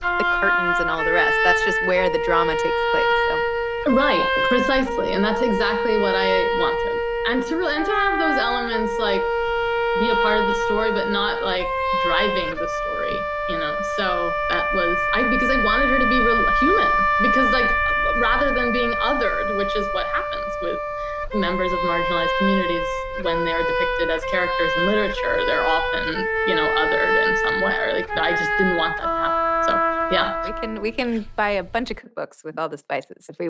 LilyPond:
\new Staff \with { instrumentName = "oboe" } { \time 4/4 \tempo 4 = 62 f'4 a'4 ais'2 | c''4 ais'2. | g'4 ais'2. | c''4 d''2.~ |
d''1~ | d''2 c''2 | b'4 c''4 b'4 a'4~ | a'4 gis'4 e'2 | }